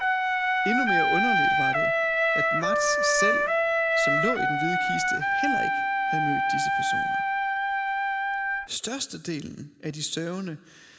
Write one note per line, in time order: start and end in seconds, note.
0.00 0.87 F#5
0.87 1.74 G5
1.74 2.60 E5
2.62 3.47 D5
3.47 4.34 E5
4.35 5.20 F#5
5.20 8.67 G5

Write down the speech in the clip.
Endnu mere underligt var det, at Mats selv, som lå i den hvide kiste, heller ikke havde mødt disse personer. Størstedelen af de sørgende